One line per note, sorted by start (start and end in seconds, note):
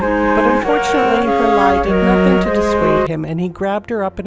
0.00 0.61 G#3
0.00 0.62 D#4
0.00 0.62 C5
0.00 0.62 G#5
0.62 0.93 A#3
0.62 1.24 A#4
0.62 2.46 C#5
0.62 1.23 F#5
0.94 1.22 C4
1.22 1.83 C#4
1.22 1.85 G#4
1.22 1.85 F5
1.86 2.44 F#3
1.86 2.46 A#4
1.86 3.07 D#5
2.44 3.05 G#3
2.44 2.77 G#4
2.44 3.07 C5
2.78 3.07 F#4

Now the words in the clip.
But unfortunately, her lie did nothing to dissuade him, and he grabbed her up in